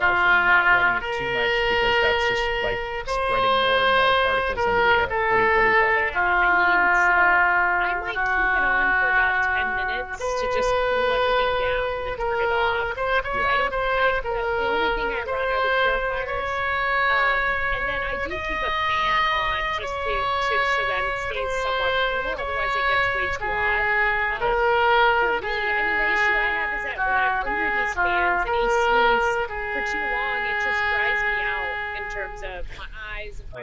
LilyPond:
\new Staff \with { instrumentName = "oboe" } { \time 4/4 \tempo 4 = 59 f'4 ais'2 c''4~ | c''8 ais'8 a'4 f'2 | fis'2 b'2 | ais'8. c''16 cis''8 c''8 ais'4 c''4 |
cis''2 dis''4. cis''8~ | cis''4 c''4 cis''4 gis'4 | ais'4 gis'4. fis'8 gis'8 f'8 | ais'4 gis'2. | }